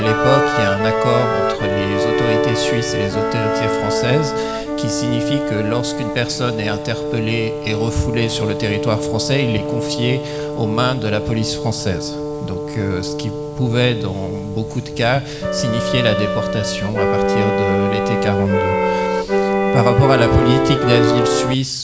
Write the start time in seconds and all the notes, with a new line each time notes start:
0.00 D3 A4 D5 F#5
0.76 A3 C#5 E5
1.19 G4
1.56 D3 F#4 A4 D5
3.09 A3 C#4 E5
4.63 D4 F#5
6.19 D3
15.40 F#3 D5
16.92 G3 G4 B4
18.44 F#3 A4 C5
19.27 G3 G4 B4
20.01 C3 E4 A4
20.77 D3 D4 F#4
21.18 C4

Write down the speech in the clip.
l'époque, il y a un accord entre les autorités suisses et les autorités françaises qui signifie que lorsqu'une personne est interpellée et refoulée sur le territoire français, il est confié aux mains de la police française. Euh, ce qui pouvait, dans beaucoup de cas, signifier la déportation à partir de l'été 42. Par rapport à la politique d'asile suisse,